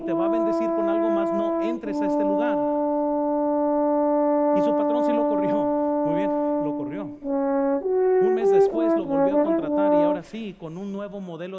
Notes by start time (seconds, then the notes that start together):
0.00 E4
1.84 D4
7.21 C#4
7.81 F#4
8.39 G4
8.72 E4
9.02 C#4
9.31 D4
9.45 E4
9.61 D4